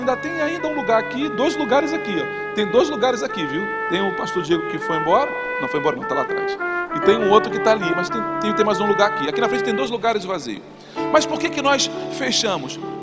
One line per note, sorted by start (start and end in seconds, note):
0.00 0.59 C#5
0.59 1.19 B4
1.20 3.28 G#4
3.28 4.48 A4
4.50 4.79 G#4
4.79 5.09 A4
5.09 5.99 B4
6.01 6.28 A4
6.28 6.58 G4
6.59 6.89 F4
6.89 7.19 E4
7.19 7.49 F#4
7.49 7.79 G4
7.80 8.09 F4
8.09 8.69 E4
8.71 9.31 A4
9.32 9.92 G4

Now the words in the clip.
Ainda tem ainda um lugar aqui, dois lugares aqui, ó. Tem dois lugares aqui, viu? Tem o pastor Diego que foi embora, não foi embora, não, está lá atrás. E tem um outro que está ali, mas tem, tem, tem mais um lugar aqui. Aqui na frente tem dois lugares vazios. Mas por que, que nós fechamos?